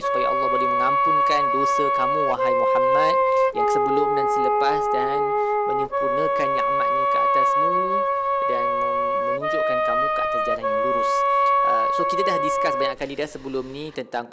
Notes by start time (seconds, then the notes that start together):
0.00 C#5
2.36 C5
3.52 G#4
5.89 C#5
9.40 D#5
10.60 C#5